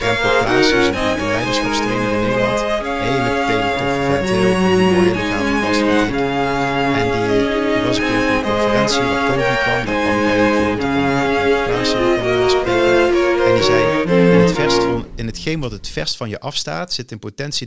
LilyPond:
<<
  \new Staff \with { instrumentName = "violin" } { \time 4/4 \tempo 4 = 128 f''4 fis''4 gis''2~ | gis''4 dis''4 f''2~ | f''4 ais''2 gis''4~ | gis''8 fis''8 f''2~ f''8 dis''8~ |
dis''4 gis''4 dis''4 f''4 | g''4 gis''2 f''4~ | f''4 dis''2 f''4 | cis''8 c''8 cis''4 c''4 ais'4 | }
  \new Staff \with { instrumentName = "violin" } { \time 4/4 cis''8 c''8 ais'4 dis''8 cis''8 c''8 ais'8 | c''2 cis''2~ | cis''1 | c''4 gis'2.~ |
gis'2 c''4 cis''4~ | cis''4 c''2 gis'4~ | gis'2 ais'4 c''4 | ais'2 a'4 f'4 | }
  \new Staff \with { instrumentName = "viola" } { \time 4/4 ais'8 gis'8 fis'8 f'8 dis'2~ | dis'4 gis'2.~ | gis'4 fis'4. f'8 dis'8 cis'8 | dis'4 cis'2. |
dis'2 gis'2 | ais'4 dis'2 cis'4~ | cis'4 dis'8 f'8 fis'4 f'4~ | f'4 fis'8 dis'8 c'8 cis'16 dis'16 cis'4 | }
  \new Staff \with { instrumentName = "cello" } { \time 4/4 ais4 dis'8 cis'8 c'8 ais8 gis4~ | gis2 cis'2 | cis4 fis2 gis4~ | gis4 cis2 cis'4~ |
cis'4 c'4 gis4 cis'4 | ais4 gis2 cis4 | cis'4 c'4 ais4 a4 | ais4 dis4 f4 ais,4 | }
>>